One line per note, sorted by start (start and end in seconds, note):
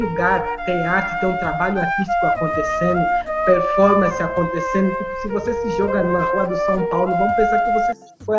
0.00 0.57 A#4
0.57 1.75 F5
1.75 2.04 G5
2.07 2.35 F5
2.35 2.94 D#5
2.94 3.23 F5
3.25 3.54 D#5
3.54 4.10 D5
4.10 5.28 C5
5.28 5.87 A#4
5.87 6.46 C5
6.47 6.76 D5
6.77 7.05 A#4
7.05 7.93 F5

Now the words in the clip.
lugar tem arte, tem um trabalho artístico acontecendo, performance acontecendo. Tipo, se você se joga na rua do São Paulo, vão pensar que você foi